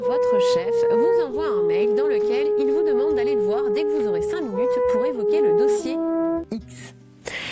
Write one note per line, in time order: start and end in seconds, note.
0.00 0.63 B4
0.63 1.27 A#4
1.29 4.51 G#4
4.51 5.14 B4
5.14 5.79 G#4
5.79 6.43 E4